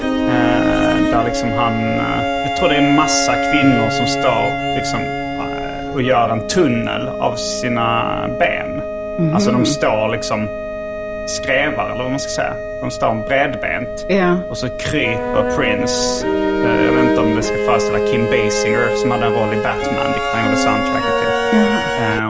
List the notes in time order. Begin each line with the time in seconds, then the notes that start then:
0.00 C4 D#4 G#4 D#5
1.18 C#4 F5
3.62 C#3
6.02 G#3 C4 D#5
15.02 B3
16.21 G3 D#4 A#4
17.40 G#3 G#4 C5
19.78 C#4 C#5 F5
20.41 C4
20.98 A#3 A#4 F#5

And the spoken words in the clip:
Eh, där liksom han... Eh, jag tror det är massa kvinnor som står liksom eh, och gör en tunnel av sina ben. Alltså de står liksom skrävar eller vad man ska säga. De står bredbent. ja, Och så kryper Prince. jag vet inte om det ska föreställa Kim Basinger som hade en roll i Batman, vilket han gjorde soundtracket till. jaha.